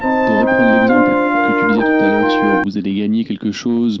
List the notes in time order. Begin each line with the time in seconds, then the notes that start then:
0.00 C4 D#4 C5 A5
0.46 G5
0.87 D4 F4 F5
1.33 A#4
1.77 D#4 G5
2.21 F4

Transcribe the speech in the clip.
Pour reprendre l'exemple que tu disais tout à l'heure sur vous allez gagner quelque chose,